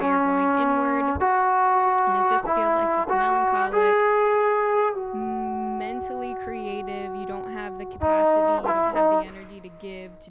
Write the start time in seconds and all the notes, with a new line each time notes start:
0.00 C#4
1.20 F#4
2.45 E4
3.09 F#4
3.72 G#4
4.94 F#4
8.00 D#4
8.66 E4
8.94 D#4